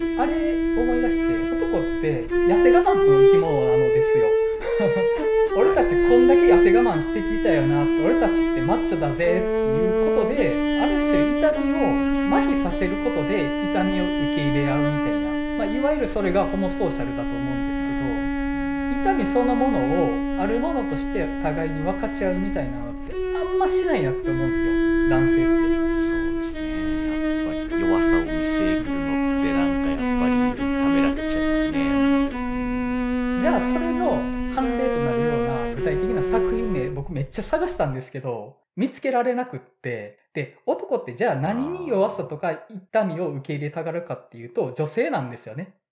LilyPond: \new Staff \with { instrumentName = "viola" } { \time 4/4 \tempo 4 = 52 e'2 f'8 g'8 a'4 | ais'8 a'16 g'16 f'4 e'2 | a4 d'4 cis'4 d'4~ | d'2 cis'2~ |
cis'1 | fis'4 e'2 dis'4 | e'8 dis'8 cis'4 b8 cis'8 dis'8 cis'8 | b2 ais4 fis4 | }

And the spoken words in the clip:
あれ思い出して、男って痩せ我慢の生き物なのですよ。俺たちこんだけ痩せ我慢してきたよなって、俺たちってマッチョだぜっていうことで、ある種痛みを麻痺させることで痛みを受け入れ合うみたいな。まあ、いわゆるそれがホモソーシャルだと思うんですけど、うん、痛みそのものをあるものとして互いに分かち合うみたいなのってあんましないなって思うんですよ。男性って。そうですね。やっぱり弱さを見せるのってなんかやっぱりためらっちゃいますね。うん、うんじゃあ、それの判例となるような具体的な作品名、僕めっちゃ探したんですけど、見つけられなくって、で、男ってじゃあ何に弱さとか痛みを受け入れたがるかっていうと、女性なんですよね。